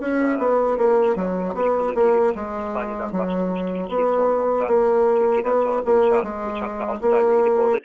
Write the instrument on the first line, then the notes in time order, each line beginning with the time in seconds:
bassoon
0.00 C#4
0.38 B3
0.77 A#3
1.15 F#3
1.54 B3
1.94 A#3
2.35 G#3
3.11 F#3
3.88 B3
4.67 A#3
5.43 B3
5.85 A#3
6.22 G#3
7.01 A#3